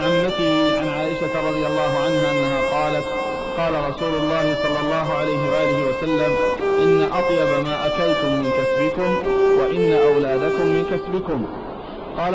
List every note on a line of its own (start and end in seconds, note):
0.00 0.26 C5
0.28 0.81 D5
0.81 3.97 C5
3.97 5.02 D5
5.04 6.05 C5
6.05 6.58 B4
6.59 7.11 G4
7.12 7.65 C5
7.65 8.42 D5
8.42 8.94 C5
8.99 9.23 B4
9.23 9.76 G4
9.76 10.26 A4
10.26 11.32 G4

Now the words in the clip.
عمته عن عائشة رضي الله عنها أنها قالت قال رسول الله صلى الله عليه وآله وسلم إن أطيب ما أكلتم من كسبكم وإن أولادكم من كسبكم. قال